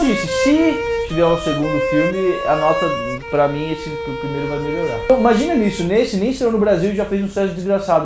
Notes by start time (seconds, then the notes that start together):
0.02 C#5
0.26 C5
0.54 A#4
1.10 D#5
1.62 C5
2.12 C#5
3.20 A#4